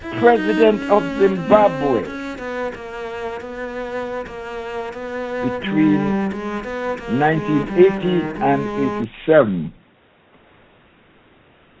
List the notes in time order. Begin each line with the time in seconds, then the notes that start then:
0.02 E4
0.36 D#4
0.68 C#4
1.36 C4
2.06 C#4
2.38 B3
2.75 A#3
3.40 B3
4.26 A#3
4.93 B3
5.63 G3
6.32 G#3
6.64 B3
6.98 A#3
7.32 G#3
7.69 G3
8.01 D#3
8.36 G#3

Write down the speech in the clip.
president of Zimbabwe between 1980 and 87.